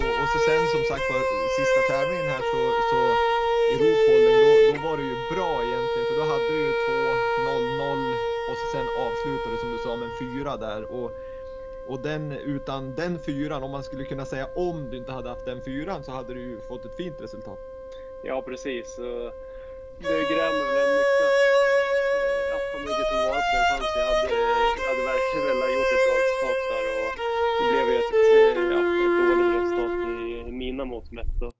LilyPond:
\new Staff \with { instrumentName = "violin" } { \time 4/4 \tempo 4 = 63 ais'4 c''4. ais'4. | a'4 ais'2.~ | ais'2. c''4~ | c''1~ |
c''1~ | c''4 cis''2. | dis''8 f''8 dis''8 ais'8 c''2~ | c''8 ais'4 a'8 f'2 | }